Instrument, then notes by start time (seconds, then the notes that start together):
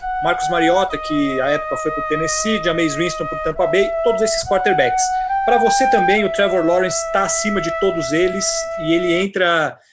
flute
0.00 F#5
0.88 D#5
3.55 E5
4.44 F#5
5.28 G5
6.16 E5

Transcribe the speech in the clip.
Marcos Mariota, que à época foi para o Tennessee, Jameis Winston para o Tampa Bay, todos esses quarterbacks. Para você também, o Trevor Lawrence está acima de todos eles e ele entra